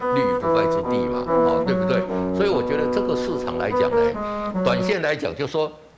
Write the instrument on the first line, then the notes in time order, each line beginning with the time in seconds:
bassoon
0.00 B3
0.41 E3
0.83 B2
1.25 E3
1.64 F#3
2.07 F#2
2.48 B2
3.69 B3
3.90 A#3
4.13 G#3
4.53 F#3